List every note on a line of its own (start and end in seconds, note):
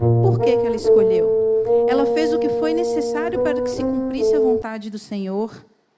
0.00 0.39 A#2
0.39 0.80 A#3
0.83 1.65 A3
1.65 3.33 A#3
3.34 3.76 B3
3.77 4.18 C4
4.18 4.60 A3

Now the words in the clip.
Por que, que ela escolheu? Ela fez o que foi necessário para que se cumprisse a vontade do Senhor.